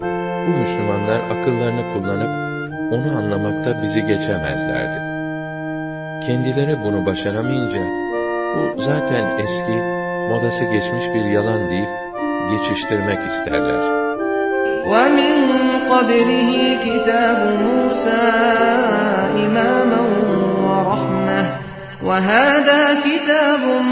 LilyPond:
<<
  \new Staff \with { instrumentName = "clarinet" } { \time 4/4 \tempo 4 = 89 c''2. f''4 | g''1~ | g''2. f''8 ais''8~ | ais''4 g''4 a''2~ |
a''2 ais''4 a''8 g''8 | f''4 g''4 a''4 g''4 | a''8 g''8 f''4 e''2 | d''2. e''4 | }
  \new Staff \with { instrumentName = "saxophone" } { \time 4/4 a'2. ais'4~ | ais'1~ | ais'1 | d''4 c''2.~ |
c''2 d''4 e''4 | d''4. c''2~ c''8~ | c''2 g'4 a'4~ | a'4 g'4 f'4 e'8 d'8 | }
  \new Staff \with { instrumentName = "horn" } { \time 4/4 f'1 | dis'1~ | dis'2. f'4~ | f'4 e'4 f'2~ |
f'2. e'4 | a'4 g'4 f'4 e'4 | f'4 c'8 d'8 e'8 d'8 c'4~ | c'4 b2 c'4 | }
  \new Staff \with { instrumentName = "tuba" } { \time 4/4 f2. d4 | dis1~ | dis2 dis'4 d'4 | ais4 c'4 f2~ |
f4 f'4 d'4 cis'4 | d'4 e'4 f'4 c'4 | f8 g8 a8 b8 c'8 b8 a8 g8 | f8 d8 g8 f8 e8 d8 c4 | }
>>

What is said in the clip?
bu Müslümanlar akıllarını kullanıp onu anlamakta bizi geçemezlerdi. Kendileri bunu başaramayınca, bu zaten eski, modası geçmiş bir yalan deyip geçiştirmek isterler. وَمِنْ قَبْلِهِ كِتَابُ مُوسَى إِمَامًا وَرَحْمَةً وَهَذَا كِتَابٌ